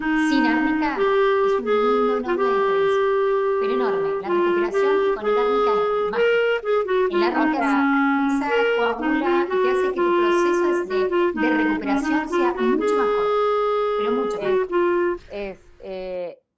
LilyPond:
\new Staff \with { instrumentName = "clarinet" } { \time 4/4 \tempo 4 = 127 dis'2 g'4. gis'8~ | gis'8. f'16 g'2.~ | g'4 f'4 g'4 gis'4~ | gis'4 ais'4 gis'8 fis'8 f'8 dis'8 |
cis'2 ais'4 dis'8 f'8 | fis'4 f'2 fis'8 f'8 | dis'4 cis'8 dis'8 f'8 fis'8 gis'4~ | gis'2~ gis'8 fis'8 f'4 | }